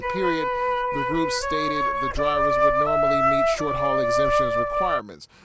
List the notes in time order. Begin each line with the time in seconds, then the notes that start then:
0.01 B4
1.41 C#5
2.17 D5
2.85 E5
3.57 D5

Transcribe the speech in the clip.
period. The group stated the drivers would normally meet short haul exemptions requirements,